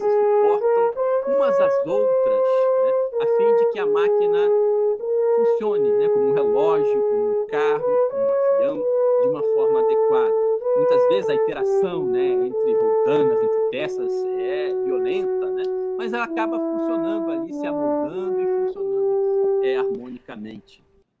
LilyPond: \new Staff \with { instrumentName = "horn" } { \time 4/4 \tempo 4 = 96 gis'4 ais'8 c''8 cis''4 c''4~ | c''4 ais'4 gis'2 | ais'4 gis'2. | a'8 b'8 cis''4 b'4 a'4~ |
a'4 b'4 a'8 g'8 fis'4 | a'2 fis'2~ | fis'2 e'2 | d'4 fis'4 g'2 | }